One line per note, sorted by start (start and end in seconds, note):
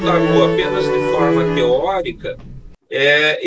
0.00 0.58 E3
0.00 0.58 E4
0.00 1.14 A4
0.00 0.57 C#5
0.58 1.15 D3
0.58 1.17 F#4
0.58 1.75 B4
1.14 1.72 E3
1.14 1.45 E4
1.14 1.71 G#4
1.45 1.73 D4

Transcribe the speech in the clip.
tarô apenas de forma teórica, é,